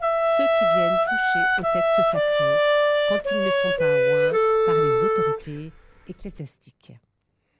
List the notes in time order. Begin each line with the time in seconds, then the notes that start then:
0.00 E5
1.06 F#5
1.62 E5
2.14 D5
3.24 C#5
3.78 B4
4.31 A4